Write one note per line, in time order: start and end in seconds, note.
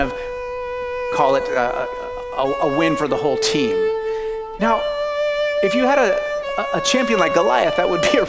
0.01 2.44 B4
2.44 3.06 C#5
3.08 4.59 A4
4.59 6.43 D5
6.43 7.64 C#5
7.64 8.26 D5